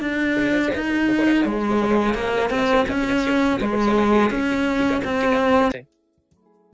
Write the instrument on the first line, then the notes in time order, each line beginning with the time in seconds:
cello
0.00 D4
0.74 D#4
1.44 G#3
2.14 A#3
2.50 C4
2.88 C#4
3.60 G#3
4.30 C#4
5.04 C4